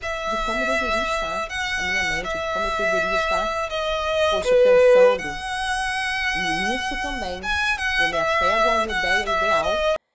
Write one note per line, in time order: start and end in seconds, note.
0.02 1.49 E5
1.49 2.23 F#5
2.24 3.69 E5
3.69 4.43 D#5
4.44 5.18 B4
5.18 7.40 F#5
7.42 7.78 G#5
7.78 8.12 F#5
8.12 8.86 E5
8.88 9.25 F#5
9.26 9.62 E5
9.62 9.96 D#5